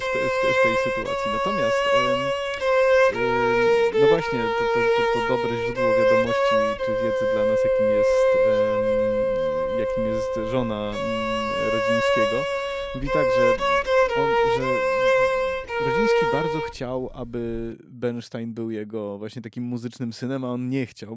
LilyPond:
\new Staff \with { instrumentName = "violin" } { \time 4/4 \tempo 4 = 115 c''2 cis''2~ | cis''4 c''4 ais'4. a'8 | ais'2. c''4 | cis''4 c''2.~ |
c''1~ | c''4 cis''2.~ | cis''4 c''4 cis''8 c''8 ais'4 | c''2 ais'2 | }